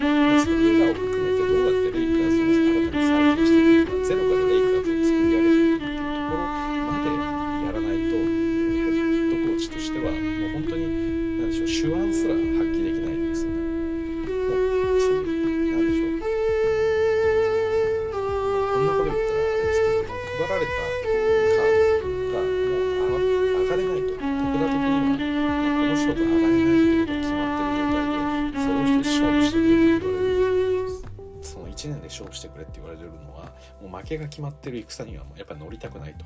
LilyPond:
\new Staff \with { instrumentName = "viola" } { \time 4/4 \tempo 4 = 62 d'8 e'8 fis'4 e'4 d'8 e'8 | fis'4 e'4 d'2 | e'2 dis'4 e'4~ | e'2~ e'8. fis'4 e'16~ |
e'8. a'2 g'4 a'16~ | a'8. b'4 a'4 fis'4~ fis'16~ | fis'4 cis'4 d'4 e'4 | d'4. cis'8 d'8 e'8 fis'4 | }